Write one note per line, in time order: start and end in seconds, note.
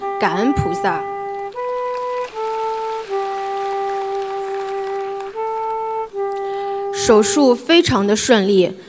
0.00 1.52 G4
1.53 2.29 B4
2.32 3.05 A4
3.05 5.32 G4
5.32 6.08 A4
6.10 7.59 G4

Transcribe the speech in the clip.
感恩菩萨。手术非常的顺利。